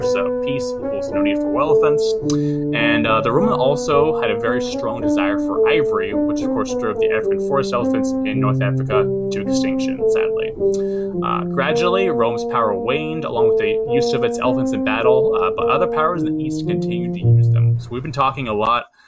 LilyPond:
\new Staff \with { instrumentName = "tuba" } { \time 4/4 \tempo 4 = 108 b4. cis'8 d'4 a4 | d4 d'8 cis'8 b4 ais4 | b8 cis'8 d'4 a4 d'8 c'8 | b8 a8 g4 c'4 c4 |
g4 c'4 a4 g4 | f4 ais2. | a4 ais4 c'4 a4 | ais4 dis4 f4 ais,4 | }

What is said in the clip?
So peace equals no need for war elephants. And uh, the Roman also had a very strong desire for ivory, which of course drove the African forest elephants in North Africa to extinction, sadly. Uh, gradually, Rome's power waned along with the use of its elephants in battle, uh, but other powers in the east continued to use them. So we've been talking a lot